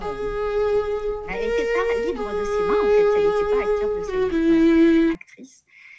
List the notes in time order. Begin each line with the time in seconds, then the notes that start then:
0.01 G#4
1.32 A#4
2.15 G#4
4.08 F#4
4.30 E4